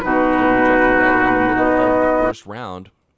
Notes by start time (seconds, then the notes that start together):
0.00 B2 D#4 F#4 B4
1.55 B3 D#5